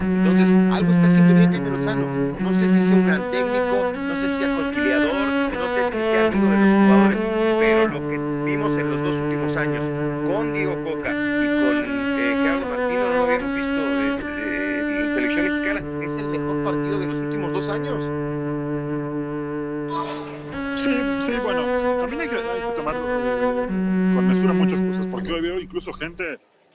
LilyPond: \new Staff \with { instrumentName = "cello" } { \time 4/4 \tempo 4 = 76 fis4 f4 cis4 fis4 | b4 cis'4 d'8 cis'8 b8 a8 | g4 a4 d2~ | d2 d'4 cis'4 |
b4 cis'4 d'2 | d1~ | d2 cis'4 b4 | ais4 b4 fis2 | }